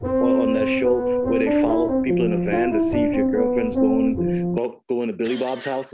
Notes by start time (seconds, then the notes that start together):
0.03 C4
0.84 B3
1.25 C4
1.46 D4
1.67 E4
1.88 C4
2.07 F3
2.52 F4
2.71 E4
2.92 D4
3.13 C4
3.34 B3
3.74 C4
4.17 F3